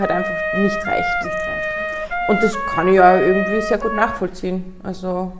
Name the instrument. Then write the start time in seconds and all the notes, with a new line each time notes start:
trumpet
0.00 D#5
0.84 F5
1.23 D#5
2.10 F5
2.52 C#5
2.97 D#5
3.80 C#5